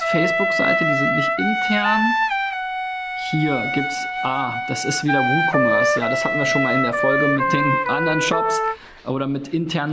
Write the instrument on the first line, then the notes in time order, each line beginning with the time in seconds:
trumpet
0.00 E5
1.38 F#5
1.84 A5
2.30 G5
2.51 F#5
5.07 G5
5.52 D5
6.01 E5
6.91 D5
7.38 C5
7.84 B4
8.31 A4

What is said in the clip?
Facebook-Seite, die sind nicht intern. Hier gibt's, ah, das ist wieder WooCommerce. Ja, das hatten wir schon mal in der Folge mit den anderen Shops oder mit internen